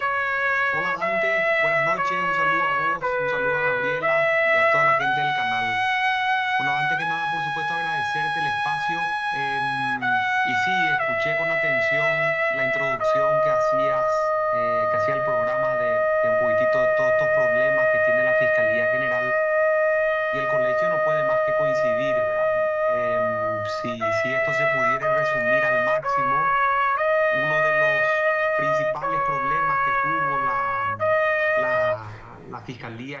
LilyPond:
\new Staff \with { instrumentName = "trumpet" } { \time 4/4 \tempo 4 = 60 cis''4 e''4 cis''4 b'4 | e''4 fis''2 gis''4~ | gis''2 fis''4 e''4~ | e''4 dis''2.~ |
dis''1~ | dis''1 | e''4 dis''4 cis''4 dis''4~ | dis''4 cis''2 dis''4 | }